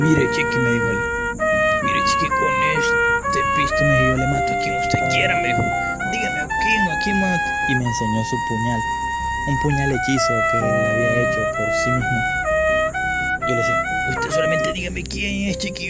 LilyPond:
\new Staff \with { instrumentName = "trumpet" } { \time 4/4 \tempo 4 = 130 ais'2. dis''4 | cis''4 c''4 ais'4 cis''4 | dis''4 f''2.~ | f''4 fis''4 a''4 gis''4~ |
gis''4 ais''2.~ | ais''4 gis''8 fis''8 e''4 dis''4~ | dis''4 e''4 fis''4 dis''4 | fis''4 e''4 fis''8. ais'16 dis''4 | }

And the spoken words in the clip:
mire chiqui, me dijo él, mire chiqui, con este pisto me dijo, yo le mato a quien usted quiera, me dijo, dígame a quién, a quién mato. Y me enseñó su puñal, un puñal hechizo que él había hecho por sí mismo. Yo le decía, usted solamente dígame quién es chiqui,